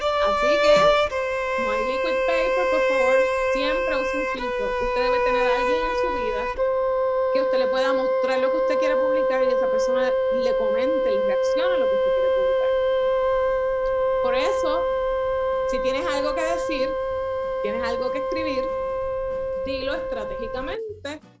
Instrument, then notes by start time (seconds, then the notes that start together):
violin
0.00 D5
1.10 C5
4.38 B4
6.57 C5